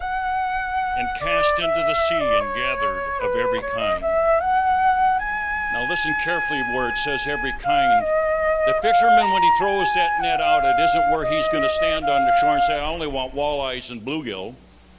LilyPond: \new Staff \with { instrumentName = "flute" } { \time 4/4 \tempo 4 = 150 fis''2. d''4 | e''4. d''8 cis''2 | b'4 cis''8 dis''8 e''4 fis''4~ | fis''4 gis''2.~ |
gis''2. f''4 | dis''2 f''4 ais''4 | gis''4. fis''8 f''2 | dis''2 f''2 | }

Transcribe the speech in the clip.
and cast into the sea, and gathered of every kind. Now, listen carefully where it says every kind. The fisherman, when he throws that net out, it isn't where he's going to stand on the shore and say, I only want walleyes and bluegill.